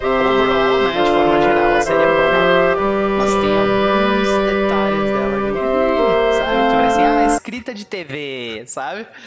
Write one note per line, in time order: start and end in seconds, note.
0.00 0.93 C3
0.00 0.93 G4
0.00 1.38 C5
0.00 0.92 E5
0.93 1.85 D3
0.93 1.85 F4
0.93 1.84 F5
1.41 1.85 B4
1.84 2.30 E3
1.84 6.47 G4
1.84 2.76 C5
1.84 2.74 E5
2.30 2.76 F3
2.74 5.56 G3
2.74 5.53 B4
2.74 5.51 D5
5.53 5.97 C4
5.53 7.38 C5
5.53 6.46 E5
5.97 6.43 A#3
6.44 7.37 A3
6.44 6.93 C4
6.44 7.38 F5
6.93 7.38 D4